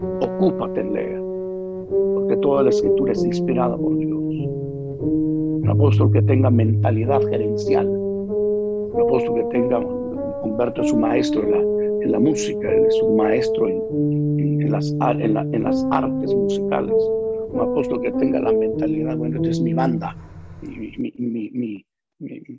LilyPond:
\new Staff \with { instrumentName = "tuba" } { \time 4/4 \tempo 4 = 96 fis2. g4 | gis8 g8 f4 dis4 cis4 | dis4 gis,2~ gis,16 gis8.~ | gis16 g4 gis4 ais4 b8.~ |
b16 cis'4 d'4 gis4.~ gis16~ | gis16 a2 d4.~ d16~ | d4 c'4 g4 a4 | b4 c'8 a8 dis4 e4 | }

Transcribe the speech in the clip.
Ocúpate en leer, porque toda la escritura es inspirada por Dios. Un apóstol que tenga mentalidad gerencial, un apóstol que tenga, Humberto es su maestro en la, en la música, él es un maestro en, en, las, en, en las artes musicales, un apóstol que tenga la mentalidad, bueno, esta es mi banda, mi, mi, mi,